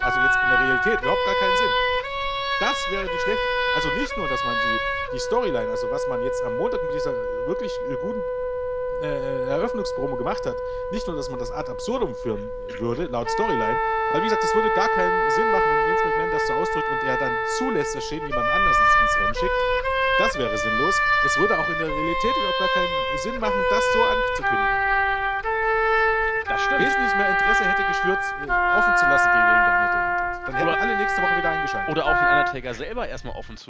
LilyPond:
\new Staff \with { instrumentName = "oboe" } { \time 4/4 \tempo 4 = 59 fis'4 b'4 cis''4 b'4 | cis''4 b'2.~ | b'1~ | b'4 a'2.~ |
a'2 d''4 b'8 c''8 | d''4. c''4. b'4 | g'4 a'4 g'2 | f'2 g'4. f'8 | }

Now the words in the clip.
also jetzt in der Realität überhaupt gar keinen Sinn. Das wäre die schlechte, also nicht nur, dass man die, die Storyline, also was man jetzt am Montag mit dieser wirklich guten äh, Eröffnungspromo gemacht hat, nicht nur, dass man das ad absurdum führen würde, laut Storyline, weil wie gesagt, das würde gar keinen Sinn machen, wenn Vince McMahon das so ausdrückt und er dann zulässt, dass Shane jemand anders ins, ins Rennen schickt. Das wäre sinnlos. Es würde auch in der Realität überhaupt gar keinen Sinn machen, das so anzukündigen. Das stimmt. Wesentlich mehr Interesse hätte geschürt, äh, offen zu lassen wegen der Undertaker-Antritt. Dann hätten Oder- alle nächste Woche wieder eingeschaltet. Oder auch den Undertaker selber erstmal offen zu